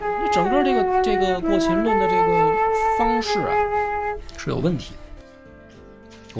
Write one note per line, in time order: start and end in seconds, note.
0.00 0.44 G#4
0.44 1.38 F#4
1.41 1.85 E4
1.85 3.24 A4
3.24 4.18 G#4